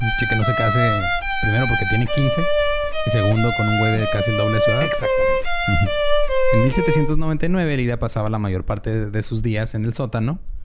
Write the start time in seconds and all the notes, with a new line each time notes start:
0.00 G5
0.41 E5
1.00 F5
1.21 G5
2.07 D5
2.92 D#5
3.35 F5
3.98 D#5
4.17 D5
5.01 C5
5.44 F5
5.86 D5
6.27 C5
6.71 A#4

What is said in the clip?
Sí, que no se case primero porque tiene 15 y segundo con un güey de casi el doble de su edad. Exactamente. En 1799, Lidia pasaba la mayor parte de sus días en el sótano,